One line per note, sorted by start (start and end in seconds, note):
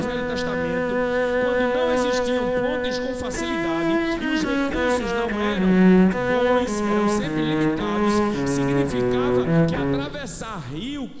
0.00 3.33 B3
3.36 4.19 E4
4.19 4.43 D#4
4.43 4.71 C#4
4.74 5.00 B3
5.00 5.28 A#3
5.31 5.56 G#3
5.56 6.11 F#3
6.12 6.66 B3
6.66 7.22 G#3
7.22 7.78 D#3
7.79 8.34 G#3
8.34 8.89 C#3
8.89 9.45 B2
9.45 9.73 E3
9.76 10.04 C#3